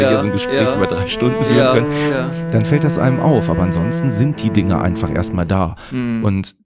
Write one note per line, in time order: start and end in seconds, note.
0.00 1.09 B3
1.10 1.65 A3
1.65 2.15 D3
2.15 4.33 E3
4.34 5.43 A2